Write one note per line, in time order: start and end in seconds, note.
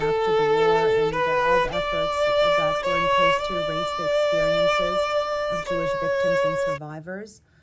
0.00 1.12 A4
1.12 1.68 B4
1.72 2.83 D5
2.83 3.39 C#5
3.39 5.65 D5
5.66 6.78 C#5